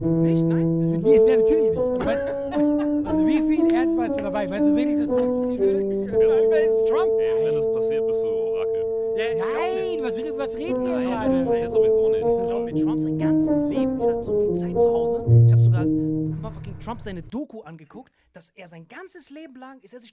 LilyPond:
\new Staff \with { instrumentName = "tuba" } { \time 4/4 \tempo 4 = 118 e2 a4. b8 | cis'4 d'4 dis'4 e'4 | cis'4 d'4 b4 g4 | a1~ |
a1~ | a4 b4 c'8 ais8 a4 | ais4 dis4 dis'8 d'8 c'8 ais8 | gis8 f8 ais4 ais,4 dis4 | }